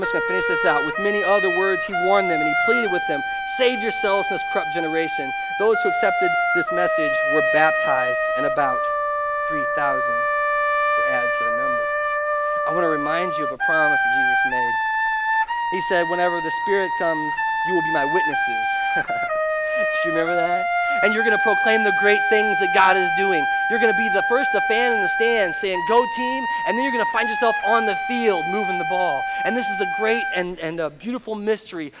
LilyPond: \new Staff \with { instrumentName = "trumpet" } { \time 4/4 \tempo 4 = 63 ais'4 dis''4 f''4 g''4~ | g''2 f''4 dis''4~ | dis''4 d''2.~ | d''2~ d''16 g''4 a''8.~ |
a''16 ais''2 a''4 g''8. | f''16 dis''4 f''4 g''4.~ g''16~ | g''2. ais''4~ | ais''8 gis''8 g''2. | }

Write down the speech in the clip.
just going to finish this out. With many other words, he warned them and he pleaded with them Save yourselves from this corrupt generation. Those who accepted this message were baptized, and about 3,000 were added to their number. I want to remind you of a promise that Jesus made. He said, Whenever the Spirit comes, you will be my witnesses. Do you remember that? And you're going to proclaim the great things that God is doing. You're going to be the first to fan in the stand saying, Go team. And then you're going to find yourself on the field moving the ball. And this is the great and, and a beautiful mystery